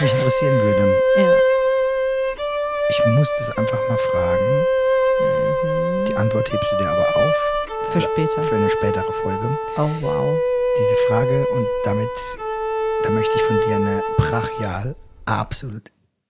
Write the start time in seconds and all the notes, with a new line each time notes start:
0.00 C5
2.37 D5
3.55 C5
6.49 D5
7.68 A4
10.02 B4
12.36 A4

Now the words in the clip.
mich interessieren würde, ja. ich muss das einfach mal fragen. Mhm. Die Antwort hebst du dir aber auf. Für später. Für eine spätere Folge. Oh, wow. Diese Frage und damit, da möchte ich von dir eine brachial, absolut